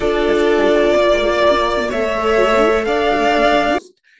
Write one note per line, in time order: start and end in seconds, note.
0.00 0.94 D4
0.00 1.90 F4
0.00 0.94 A4
0.00 1.90 D5
0.94 1.90 A#3
0.94 1.89 D5
1.89 2.86 A3
1.89 3.78 A4
1.89 2.84 C#5
1.89 2.85 E5
2.85 3.78 D4
2.85 3.78 D5
2.85 3.78 F5